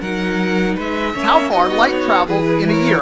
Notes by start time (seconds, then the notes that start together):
0.00 F#3 D#4 A#4 F#5
0.75 G#3 B4 E5
1.13 A#3 C#4 C#5
1.51 B3 D#4 F#4 D#5
1.89 C#5
2.26 E3 E4 G#4 B4
2.65 A#4 C#5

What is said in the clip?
Yes. Yeah. It's how far light travels in a year.